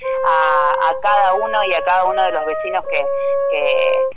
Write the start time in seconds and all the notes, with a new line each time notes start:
0.01 C5
1.03 C#5
2.04 D#5
2.83 C#5
3.59 C5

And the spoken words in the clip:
a, cada uno y a cada uno de los vecinos que, que,